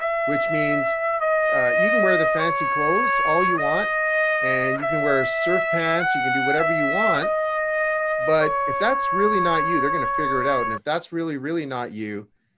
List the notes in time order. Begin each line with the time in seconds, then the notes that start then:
0.00 E5
1.20 D#5
2.38 C#5
3.57 D#5
4.81 E5
6.00 F#5
6.59 E5
7.21 D#5
8.40 C#5